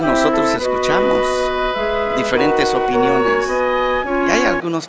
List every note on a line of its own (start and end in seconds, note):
0.00 0.57 C4
0.00 0.60 E4
0.00 0.30 G4
0.00 0.58 E5
0.32 0.58 A4
0.57 1.73 B3
0.57 1.74 F#4
0.57 2.89 B4
0.57 1.74 D#5
1.74 2.31 G#3
1.74 2.32 G#4
1.74 2.32 E5
2.31 2.89 D#3
2.31 4.05 F#4
2.31 3.20 F#5
2.91 3.46 A#3
2.91 3.48 C#5
3.22 4.60 G#5
3.46 4.03 B3
3.46 4.05 D#5
4.03 4.60 C#4
4.03 4.60 F4
4.03 4.60 C#5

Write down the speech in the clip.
nosotros escuchamos diferentes opiniones. Y hay algunos